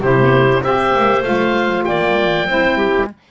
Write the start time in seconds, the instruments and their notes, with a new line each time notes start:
0.00 double bass C3, saxophone E4, clarinet G4, oboe C5
0.62 double bass C4, saxophone G4, clarinet C5, oboe E5
0.93 double bass A#3
1.22 double bass A3, saxophone F4, oboe F5
1.84 double bass A#3, clarinet D5, oboe G5
2.45 double bass C4, saxophone E4, clarinet C5
2.77 clarinet G4